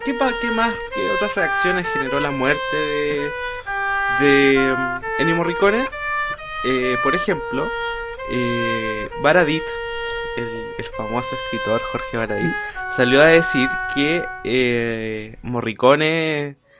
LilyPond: \new Staff \with { instrumentName = "oboe" } { \time 4/4 \tempo 4 = 132 ais'2 c''4 g'4 | a'8 b'8 c''2 b'4 | g'2 f'4 a'4 | ais'8 c''8 d''4 dis''4 d''4 |
ais'2 c''2 | ais'1 | c''2. gis'4 | fis'1 | }